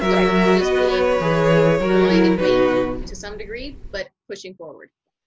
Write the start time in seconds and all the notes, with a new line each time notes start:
0.00 F#3 F#4 A#4 E5
0.59 B3 B4 D#5
0.89 C#5
1.20 E3 G#4
1.79 F#3 F#4 A#4
2.10 E4
2.36 B2 D#4 F#4 B4